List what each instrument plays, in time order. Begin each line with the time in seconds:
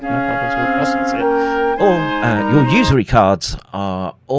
0.00 clarinet C#4, bassoon C#4, oboe G#4, flute F5
0.60 bassoon C4
1.19 bassoon A#3, oboe A#4, flute G5
1.76 bassoon G#3, clarinet D#4, oboe C5, flute G#5
2.34 bassoon G3, oboe A#4, flute A#5
2.64 bassoon G#3, oboe C5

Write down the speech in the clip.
No problems. We'll process it or uh, your usury cards are